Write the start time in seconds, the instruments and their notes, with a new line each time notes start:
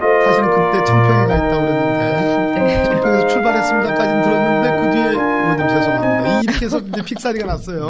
0.00 tuba A3, trombone F4, horn C5, trumpet D#5
0.42 tuba A#3, horn A#4, trumpet D5
0.86 tuba A#2
1.28 tuba D#3, trombone D#4, trumpet G5
2.15 tuba D#4
2.57 tuba C4, horn C5
3.02 tuba G#3, trumpet F5
3.42 tuba A#3, trombone D4, horn A#4
3.84 tuba D#3, trombone D#4, trumpet G5
4.74 tuba D#4
5.13 tuba D4, trombone F4, trumpet G#5
5.57 trombone D#4, tuba D#4, trumpet G5
5.78 tuba D4
5.99 tuba C4, horn D#5, trumpet G#5
6.23 horn C5, trumpet G5